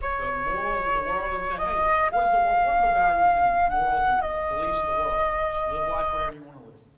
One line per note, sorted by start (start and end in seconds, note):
0.01 1.57 C#5
1.57 2.10 D#5
2.11 3.69 F5
3.69 4.21 F#5
4.21 6.31 D#5